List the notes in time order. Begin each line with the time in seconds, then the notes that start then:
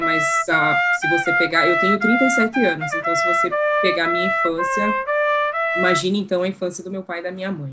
0.00 E5
0.50 F5
1.01 G5
1.25 F5
1.53 E5
2.00 F5
2.52 G5
2.80 F5
2.90 D5
3.03 E5
3.50 D5
4.03 E5
4.57 C5
5.06 D5
5.53 E5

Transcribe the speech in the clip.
Mas ah, se você pegar, eu tenho 37 anos, então se você pegar minha infância, Imagine, então, a infância do meu pai e da minha mãe.